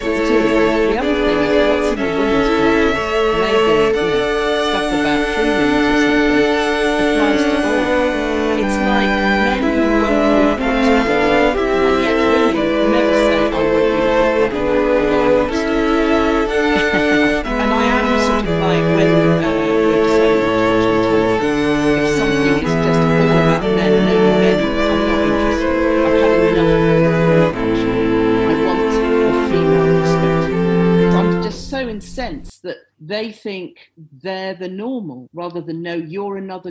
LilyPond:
<<
  \new Staff \with { instrumentName = "violin" } { \time 4/4 \tempo 4 = 61 cis''4 d''4 e''2 | fis''1~ | fis''8. g''4 e''4 f''4 e''16~ | e''8. d''4 c''4 b'4 e''16~ |
e''8. fis''4 e''4 d''4 cis''16~ | cis''4.~ cis''16 fis''4~ fis''16 e''4 | d''2 c''4 b'4 | a'2 g'4 a'4 | }
  \new Staff \with { instrumentName = "violin" } { \time 4/4 a'4 gis'4 a'4 cis''4 | d''4 a'2~ a'8. b'16~ | b'2~ b'8. a'4 g'16~ | g'16 a'8 b'4 a'4 gis'4 a'16~ |
a'4.~ a'16 b'4 gis'4 a'16~ | a'2. gis'4 | a'4 b'4. a'4 gis'8 | e'4. f'8 g'4. f'8 | }
  \new Staff \with { instrumentName = "viola" } { \time 4/4 e'4 d'4 cis'8 e'8 a'4~ | a'4 d'2.~ | d'4.~ d'16 e'8 d'8 c'8 d'8 e'16~ | e'2~ e'8. d'4 e'16~ |
e'8. d'4 b4 e'4~ e'16~ | e'4.~ e'16 d'8. cis'8 b4 | a4 e'2~ e'8. d'16 | c'1 | }
  \new Staff \with { instrumentName = "cello" } { \time 4/4 a4 b4 cis'4 a4 | d'2.~ d'16 cis'8 b16~ | b16 a8 g4 gis4 a8 b8 c'16~ | c'8. gis4 a4 b4 cis'16~ |
cis'8. d'4 gis4 e4 a16~ | a8. a,4 d4~ d16 e4 | fis4 gis4 a4 e4 | a,4 a4 e4 f4 | }
>>